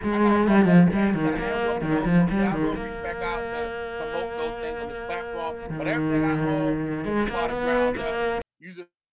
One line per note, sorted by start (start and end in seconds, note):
0.03 0.47 G#3
0.47 0.65 G3
0.65 0.87 F3
0.93 1.13 G3
1.13 1.36 D#3
1.37 1.81 A#3
1.81 2.04 D#3
2.04 2.27 F3
2.30 2.50 G3
2.50 2.73 D#3
2.75 5.69 A#3
5.69 7.05 D#3
7.05 7.27 G#3
7.28 7.49 A#3
7.49 7.94 B3
7.96 8.42 A#3